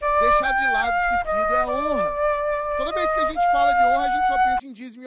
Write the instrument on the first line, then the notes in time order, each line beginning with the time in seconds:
flute
0.01 D5
0.42 G5
0.82 F5
1.24 D#5
1.66 D5
2.89 D#5
3.35 F5
3.97 F#5